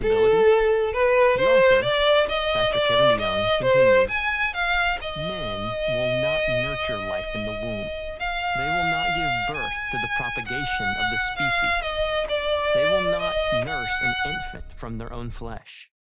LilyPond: \new Staff \with { instrumentName = "violin" } { \time 4/4 \tempo 4 = 132 a'2 b'4 c''4 | d''4 dis''4 d''4 dis''4 | c''4 gis''4 f''4 dis''4~ | dis''1~ |
dis''2 f''2~ | f''4 gis''2 fis''4~ | fis''4 f''4 dis''4 d''4~ | d''4 dis''4 fis''2 | }